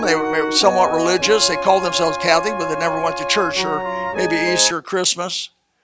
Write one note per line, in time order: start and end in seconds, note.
0.00 0.59 D#4
0.00 1.20 F#4
0.00 0.59 A#4
0.00 0.61 F#5
0.60 1.19 B3
0.60 1.17 D#5
0.60 3.55 G#5
1.17 3.56 C#4
1.17 3.55 F4
1.17 4.41 C#5
3.55 4.12 F#3
3.55 3.84 F#4
3.55 4.15 A#5
3.84 4.14 F4
4.12 4.71 G#3
4.12 4.71 D#4
4.12 4.71 G#5
4.43 4.71 C5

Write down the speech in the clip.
They were somewhat religious. They called themselves Catholic, but they never went to church or maybe Easter or Christmas.